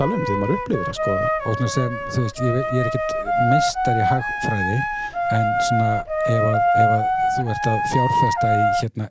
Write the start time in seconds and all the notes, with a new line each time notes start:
0.00 B4
0.71 C#5
0.95 D#5
1.39 C#5
2.35 D#5
3.24 F5
3.73 F#5
4.18 G#5
5.12 F5
6.06 D#5
6.53 F5
6.96 F#5
7.45 G#5
7.91 A#5
8.36 F5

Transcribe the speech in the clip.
tala um þegar maður upplifir það sko. Og svona sem, þú veist, ég, ég er ekkert meistar í hagfræði en svona ef að, ef að þú ert að fjárfesta í hérna